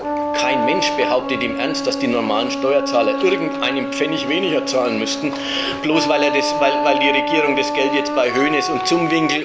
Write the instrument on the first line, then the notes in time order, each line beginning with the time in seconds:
trombone
0.00 D4
1.19 C#4
5.89 D4
8.26 F#4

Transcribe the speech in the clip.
Kein Mensch behauptet im Ernst, dass die normalen Steuerzahler irgendeinen Pfennig weniger zahlen müssten, bloß weil, er das, weil, weil die Regierung das Geld jetzt bei Höhnes und Zumwinkel